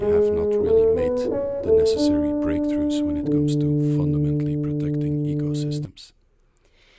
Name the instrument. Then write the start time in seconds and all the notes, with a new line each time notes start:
tuba
0.00 G#3
0.66 A3
0.96 B3
1.31 C#4
1.65 A3
1.96 D4
3.24 D3